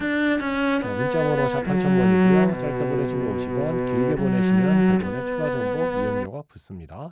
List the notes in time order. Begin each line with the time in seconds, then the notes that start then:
0.00 D4
0.40 C#4
0.81 B3
1.66 F#3
2.50 B2
4.17 F#3
5.02 B3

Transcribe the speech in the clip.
자 문자번호 샵 8000번이고요. 짧게 보내시면 50원 길게 보내시면 100원의 추가 정보 이용료가 붙습니다.